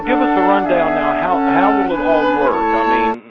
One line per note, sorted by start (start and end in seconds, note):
0.00 0.62 D4
0.00 1.27 D4
0.00 0.63 A4
0.00 0.65 F#5
0.63 1.29 B3
0.63 1.25 G#4
0.63 1.27 E5
1.27 1.89 C#4
1.27 1.88 C#4
1.27 1.88 A4
1.27 1.89 F#5
1.88 2.49 D4
1.88 2.50 B4
1.88 2.52 G#5
1.94 2.57 B3
2.49 3.12 E4
2.49 3.14 C#5
2.49 3.14 A5
2.57 3.14 A3